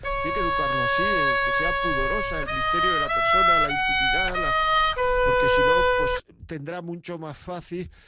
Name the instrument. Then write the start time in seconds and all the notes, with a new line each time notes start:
oboe
0.03 C#5
2.46 D#5
3.08 E5
3.68 F#5
4.34 D#5
4.96 B4